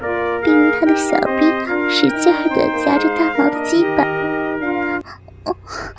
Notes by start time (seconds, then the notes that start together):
0.00 A#3 F4 A#4 D5
0.41 G#4 F5
0.81 D#4 G4 G5
1.08 F5
1.24 C4 C5 D#5
1.63 D4 F4 A#4 F5
2.08 D#4 G5
2.30 D4
2.49 C4 C5
2.73 A#3
2.93 G#3 F5
3.34 A#3 D4 A#4
3.54 D#5
3.73 D#3 G4
4.19 D#4
4.59 D4 F4 F5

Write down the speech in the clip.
并用她的小臂使劲儿的夹着大毛的鸡巴。哦，